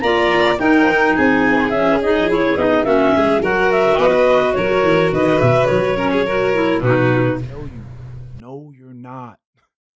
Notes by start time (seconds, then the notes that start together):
0.00 A#3 F4 D5 A#5
0.58 D#4 A#4 G5
1.15 C4 G#4 G#5
1.69 C#4 E5
2.01 D#4 D#5
2.28 E4 C#5
2.57 B3 D#4 D#5
2.84 A#3 C#4 F#4 E5
3.16 G#3 G#4
3.40 F#3 F#4 A#4 F#5
3.71 E5
3.97 B3 B4 D#5
4.53 F#3 A#4 C#5
4.83 E3
5.12 D#3 B4 D#5
5.40 B2 E5
5.65 F#3 C#5
5.95 C#4 A#4
6.12 G#4
6.25 F#4 A#4
6.53 E4
6.81 B2 D#4 F#4 B4